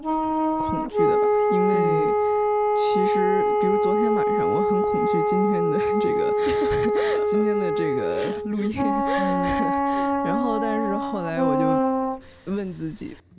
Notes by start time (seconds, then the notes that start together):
0.00 D#4
0.90 G#4
8.70 C#4
11.32 C4